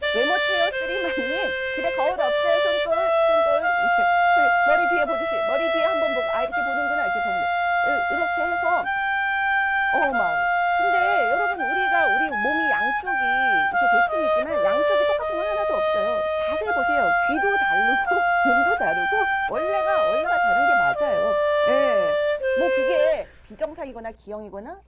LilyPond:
\new Staff \with { instrumentName = "clarinet" } { \time 4/4 \tempo 4 = 83 d''4 c''2 d''4 | e''4 f''2 e''4~ | e''4 f''2.~ | f''16 g''4.~ g''16 f''2 |
g''4 gis''4 g''4 f''8 dis''8 | d''4 dis''2 f''4 | g''4 f''4 g''4 dis''4 | f''4 d''2 c''4 | }